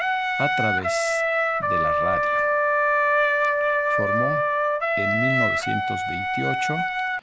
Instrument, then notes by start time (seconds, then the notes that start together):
trumpet
0.00 F#5
0.83 E5
1.61 D5
4.80 E5
5.61 F#5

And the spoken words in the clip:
a través de la radio. Formó en 1928